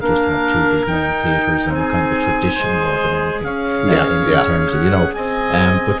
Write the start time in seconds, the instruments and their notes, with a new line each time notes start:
0.00 bassoon A#3, clarinet D4, oboe A#4 F5
0.86 bassoon D#4, clarinet D#4, oboe G5
1.69 bassoon C4, oboe G#5
1.75 oboe G#4
2.54 bassoon G#3, oboe C5
2.60 clarinet G#4
3.42 bassoon C#4, oboe C#5 F5
4.71 oboe F#5
5.14 bassoon C4, oboe D#5 G#5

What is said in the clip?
just had two big main theatres and a kind of a tradition more than anything. uh, Yeah, in, yeah. in terms of you know, um, but